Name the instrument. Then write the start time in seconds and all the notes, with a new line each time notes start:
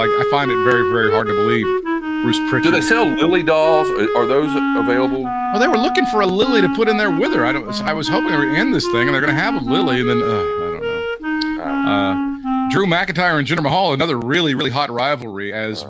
clarinet
0.00 G#4
0.41 F#4
1.00 G#4
1.09 A4
1.23 G#4
1.59 F#4
1.82 E4
2.00 D#4
3.61 F#4
4.01 G#4
4.40 C#4
5.20 B3
6.39 C#4
6.80 B3
7.01 C#4
7.20 D#4
7.62 G#3
8.02 D#4
8.79 F4
9.19 D#4
9.41 C#4
9.62 C4
9.99 G#4
10.78 A#4
11.19 D#4
11.63 C#4
12.40 C4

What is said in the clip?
I, I find it very very hard to believe. Bruce Pritchard. Do they sell Lily dolls? Are, are those available? Well, they were looking for a lily to put in there with her. I don't. I was hoping they were in this thing, and they're going to have a lily, and then uh, I don't know. I don't Uh, know. Drew McIntyre and Jinder Mahal, another really really hot rivalry, as.